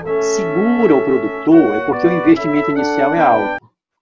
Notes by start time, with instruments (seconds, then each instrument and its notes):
0.00 tuba A3, horn A4, trumpet E5
0.06 trombone C#4
1.50 tuba A#3, trombone F#4, horn C#5, trumpet F#5
1.91 tuba B3, horn B4, trumpet D5
2.34 tuba C#4, trombone E4, horn A4, trumpet E5
2.74 tuba D4, trombone D4, trumpet F#5
3.15 tuba B3, horn B4, trumpet G5